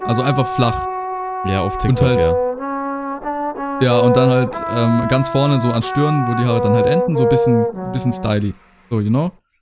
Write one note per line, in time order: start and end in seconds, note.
0.00 1.92 F#4
1.92 2.57 B3
2.57 3.21 C#4
3.23 3.55 D4
3.57 3.86 C#4
3.86 4.50 B3
4.52 5.81 E4
5.81 6.46 F#4
6.46 7.09 B3
7.09 7.73 A#3
7.73 8.37 F#3